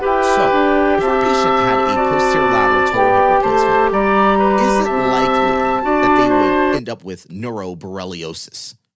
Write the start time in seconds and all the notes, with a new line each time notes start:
0.00 E4 G4 B4 G5
0.51 D4
0.99 C4 E5 A5
1.95 F#4 D5
2.91 B3 G4 G5
3.41 A3 C5 A5
3.91 G3 D5 A#5
4.38 B4
4.84 C4 E5 A5
5.82 D4 F#4 D5
6.28 C5